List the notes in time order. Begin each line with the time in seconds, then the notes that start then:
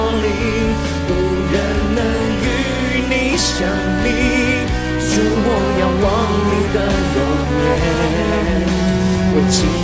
0.00 C#4
3.37 D4
4.72 D#4
5.33 C4
6.00 G#3
6.66 C#4
7.46 B3
7.78 A#3
8.12 G#3
8.45 F#3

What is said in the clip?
灵，无人能与你相比。主，我仰望你的容颜，我敬